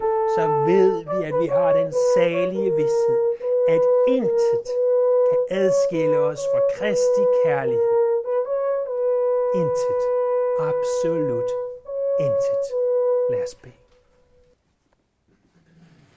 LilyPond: \new Staff \with { instrumentName = "horn" } { \time 4/4 \tempo 4 = 142 a'2~ a'8 d''8 b'8 cis''8~ | cis''8 b'4 cis''8 ais'2 | b'2 ais'4 b'4~ | b'4 cis''4 b'4 cis''4 |
b'2 ais'4. b'8 | cis''4 b'2.~ | b'1 | cis''2 b'2 | }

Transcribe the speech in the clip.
Så ved vi, at vi har den salige vidshed, at intet kan adskille os fra Kristi kærlighed. Intet. Absolut intet. Lad os bede.